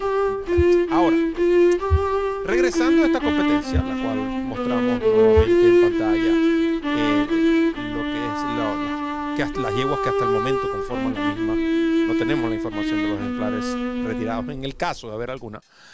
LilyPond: \new Staff \with { instrumentName = "viola" } { \time 4/4 \tempo 4 = 132 g'4 f'4 e'4 f'4 | g'4. f'8 e'4 d'4 | c'2 b4 a4 | f'4 e'2 d'4 |
e'4 d'2.~ | d'4 g'2. | c'8 d'8 e'2. | dis'4 b2. | }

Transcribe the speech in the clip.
Bet. Ahora, regresando a esta competencia, la cual mostramos nuevamente en pantalla, eh, lo que es la, la las yeguas que hasta el momento conforman la misma, no tenemos la información de los ejemplares retirados en el caso de haber alguna.